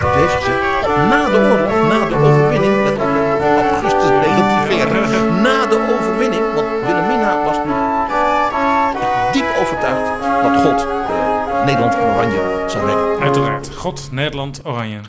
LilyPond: <<
  \new Staff \with { instrumentName = "flute" } { \time 4/4 \tempo 4 = 141 d''4 g''4 fis''4 e''4~ | e''4 d''2 e''4 | fis''4 g''4 fis''4 e''4~ | e''1 |
fis''2 a''4 gis''4 | a''4 fis''4 gis''2 | f''4. fis''8 gis''4 f''4~ | f''4 dis''2 cis''4 | }
  \new Staff \with { instrumentName = "viola" } { \time 4/4 b'4. cis''8 d''2 | cis''4 a'4 b'4 a'4~ | a'4 g'4 d''4 a'4~ | a'1~ |
a'2. d''4 | cis''4 b'2 gis'4~ | gis'1 | ais'2 gis'2 | }
  \new Staff \with { instrumentName = "trombone" } { \time 4/4 fis'4 g'4 a'4 b'4 | a'8 g'8 fis'4 g'4 e'4 | d'8 cis'8 d'2 cis'4~ | cis'1 |
d'2 e'4 d'4 | e'4 fis'4 e'4 dis'4 | cis'2 dis'4 cis'4~ | cis'2 c'4 f'4 | }
  \new Staff \with { instrumentName = "double bass" } { \time 4/4 b4 e'4 d'4 g4 | a4 d4 g4 cis'4 | d'4 b4 g4 a4~ | a1 |
d'2 cis'4 b4 | cis'4 dis'4 e'4 c'4 | cis'2 c'4 cis'8 c'8 | ais8 gis8 fis4 gis4 cis4 | }
>>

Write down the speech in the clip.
Toen heeft ze gezegd: na de oorlog, na de overwinning. Let op, we hebben het over augustus 1940. Na de overwinning. Want Wilhelmina was natuurlijk echt diep overtuigd dat God eh, Nederland en Oranje zou redden. Uiteraard. God, Nederland, Oranje.